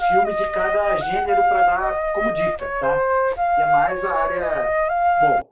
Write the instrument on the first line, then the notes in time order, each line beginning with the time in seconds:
flute
0.00 F5
0.24 D#5
1.00 F#5
1.27 F5
1.79 D#5
2.59 C#5
2.82 C5
3.36 F5
3.87 C#5
4.40 D#5
4.89 F5